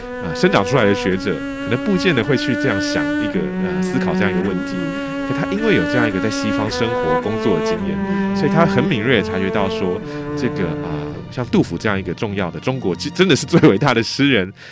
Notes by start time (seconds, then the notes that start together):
0.00 B3
1.13 C#4
2.24 D4
3.33 F#3
4.46 C#4
5.58 D4
6.11 C#4
6.70 B3
7.23 A3
7.78 G3
8.90 A3
10.01 D3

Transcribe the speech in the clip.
啊、呃、生长出来的学者，可能不见得会去这样想一个呃思考这样一个问题。可他因为有这样一个在西方生活工作的经验，嗯、所以他很敏锐的察觉到说，这个啊、像杜甫这样一个重要的中国真的是最伟大的诗人